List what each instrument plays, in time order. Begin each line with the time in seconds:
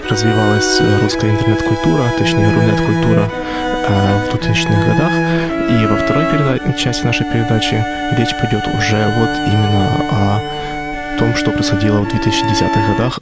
0.00 cello D#4, viola F#4, violin B4 F#5
1.10 viola E4, cello E4, violin G#5
2.22 cello E3
3.29 cello B3, viola D#4, violin F#5
4.39 cello E3, viola E4, violin G#5
5.48 cello C#4, violin A4 E5
6.55 cello D4, viola D4, violin F#5
8.75 cello D3
10.93 cello D4
12.01 cello C#4, viola E4, violin A5